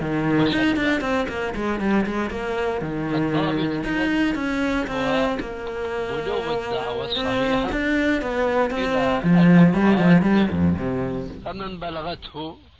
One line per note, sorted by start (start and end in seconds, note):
0.00 0.51 D#3
0.51 0.76 D#4
0.76 1.00 D4
1.00 1.26 C4
1.28 1.54 A#3
1.55 1.80 G#3
1.80 2.05 G3
2.06 2.30 G#3
2.30 2.81 A#3
2.81 3.83 D#3
3.83 4.34 D#4
4.35 4.86 C#4
4.87 5.38 C4
5.40 7.15 A#3
7.15 7.66 C4
7.72 8.21 D4
8.21 8.70 B3
8.70 9.21 C4
9.23 9.73 F3
9.73 9.97 G3
9.97 10.22 F3
10.22 10.47 G3
10.51 10.76 F2
10.76 11.28 C3